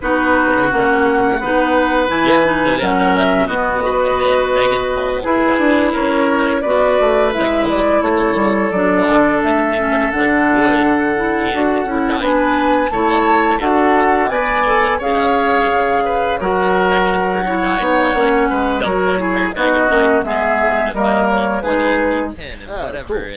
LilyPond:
<<
  \new Staff \with { instrumentName = "flute" } { \time 4/4 \tempo 4 = 86 b'4 fis''2 gis''4 | fis''8 e''8 dis''2~ dis''8 b'8~ | b'8 cis''4 d''4 e''8 d''8 cis''8~ | cis''8 d''4 e''4 fis''4.~ |
fis''4. gis''4 a''4 fis''8~ | fis''8 gis''4 f''2 fis''8~ | fis''2. cis''4 | dis''4 e''4 dis''8 cis''8 b'4 | }
  \new Staff \with { instrumentName = "oboe" } { \time 4/4 fis'2 b'2 | ais'4 fis'8 b'2 gis'8~ | gis'8 ais'4 b'2 a'8~ | a'1~ |
a'4. b'4 cis''4 a'8~ | a'8 d''4 cis''4. b'8 ais'8~ | ais'4 cis''4. b'8 ais'8 gis'8 | fis'4 gis'4 ais'4 gis'4 | }
  \new Staff \with { instrumentName = "clarinet" } { \time 4/4 dis'4 cis'4 dis'4 e'8 dis'8 | cis'4 b8 fis'2 e'8~ | e'4. fis'4 e'4.~ | e'8 d'4. cis'8 d'4. |
e'8 fis'8 e'8 d'4 e'4 fis'8~ | fis'8 b'8 a'8 gis'2 fis'8~ | fis'4 e'8 dis'8 cis'4 fis'8 e'8 | dis'8 cis'8 b4 ais4 dis'4 | }
  \new Staff \with { instrumentName = "bassoon" } { \time 4/4 b4 ais4 b4 e4 | fis4 b2~ b8 e'8 | d'8 cis'4 b8 a8 gis4 a8 | g8 fis8 d8 a4 d4.~ |
d8 d'8 cis'8 b4 a4 d'8~ | d'8 b4 cis'4 cis4 fis8~ | fis4. b8 ais8 gis8 fis4 | b8 ais8 gis4 g4 gis4 | }
>>